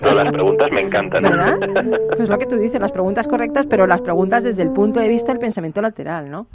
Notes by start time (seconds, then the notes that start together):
0.01 D3
0.45 A3
0.70 G3
0.91 F#3
1.17 D3
1.39 G3
1.83 A3
2.31 B3
2.79 C#4
3.22 D4
3.70 B3
4.12 G3
4.60 C4
5.06 A#3